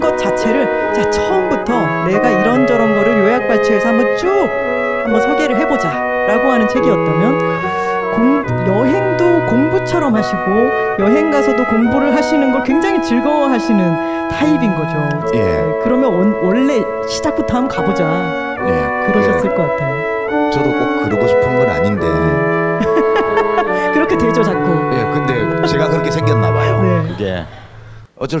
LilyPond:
<<
  \new Staff \with { instrumentName = "trumpet" } { \time 4/4 \tempo 4 = 71 b'2 cis''8 dis''8 e''4 | dis''4 e''4 fis''8 e''8 dis''4 | cis''2 b'2 | dis''4 e''4 fis''4 gis''4~ |
gis''2 e''2~ | e''4 fis''4 d''4 e''4 | fis''4 e''4 d''4 cis''4 | d''8 cis''8 b'2 cis''4 | }
  \new Staff \with { instrumentName = "horn" } { \time 4/4 fis'4 gis'4. c''8 cis''4 | c''4 cis''2 b'4~ | b'4 ais'4 fis'2 | b'1~ |
b'2 cis''2~ | cis''2 b'4. a'8~ | a'4 b'4 gis'4 a'4~ | a'2 gis'4 a'4 | }
  \new Staff \with { instrumentName = "trombone" } { \time 4/4 dis'2 e'8 fis'8 gis'4~ | gis'2 fis'2 | gis'4 fis'8 e'8 dis'2 | fis'4 gis'4 dis'4 e'4~ |
e'1~ | e'4 cis'4 fis'4 e'4 | d'8 cis'8 b4 e'2 | d'8 e'8 fis'4 e'2 | }
  \new Staff \with { instrumentName = "tuba" } { \time 4/4 b8 ais8 gis8 fis8 e8 dis8 cis4 | gis4 cis'8 b8 ais4 b4 | e4 fis4 b,2 | b8 a8 gis4 b4 e'4~ |
e'4 e4 a2~ | a4 ais4 b4 cis'4 | d'4 gis4 e4 a8 gis8 | fis8 e8 d4 e4 a,4 | }
>>